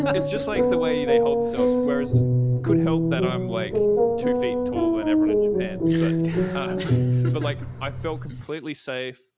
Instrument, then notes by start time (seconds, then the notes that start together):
tuba
0.00 C#4
0.55 B3
1.06 A#3
1.56 B3
2.11 B2
2.66 E3
3.17 F#3
3.72 G#3
3.96 A#3
4.22 B3
4.75 E4
5.01 D#4
5.27 G#3
5.53 F#3
5.79 E3
6.34 F#3
6.89 B2